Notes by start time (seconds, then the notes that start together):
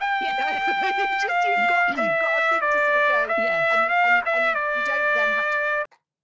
0.00 G5
1.28 F5
1.96 E5
2.61 D5
3.28 E5
3.89 F5
4.25 E5
4.54 D5